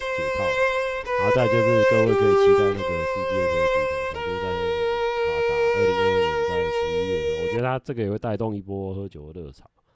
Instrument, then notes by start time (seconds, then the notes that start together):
violin
0.00 C5
1.05 B4
1.38 C5
2.06 G4
2.77 C5
4.14 A#4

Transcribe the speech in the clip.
解套了，然后再就是各位可以期待那个世界杯足球赛，就是在卡达二零二二年在十一月的时候，我觉得他这个也会带动一波喝酒的热潮，